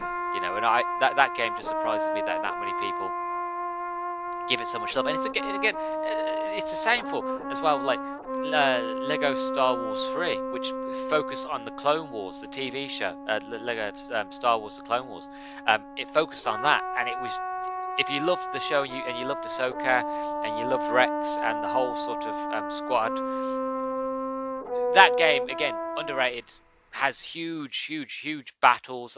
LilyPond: \new Staff \with { instrumentName = "trombone" } { \time 4/4 \tempo 4 = 73 f'2 dis'4 f'4~ | f'2 c'8 cis'8 dis'4~ | dis'8 cis'16 c'16 cis'4 c'2~ | c'2 cis'2~ |
cis'1 | fis'2. e'4 | d'1 | c'2 b4 e'4 | }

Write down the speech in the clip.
you know, and I that that game just surprises me that that many people give it so much love. And it's again, uh, it's the same for as well, like uh, Lego Star Wars 3, which focused on the Clone Wars, the TV show, uh, Lego um, Star Wars: The Clone Wars. Um, it focused on that, and it was. If you loved the show and you and you loved Ahsoka and you loved Rex and the whole sort of um, squad, that game again underrated has huge, huge, huge battles.